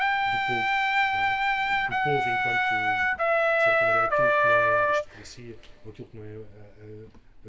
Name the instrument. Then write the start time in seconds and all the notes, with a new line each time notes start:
trumpet
0.00 G5
1.91 F#5
3.18 E5
4.10 D5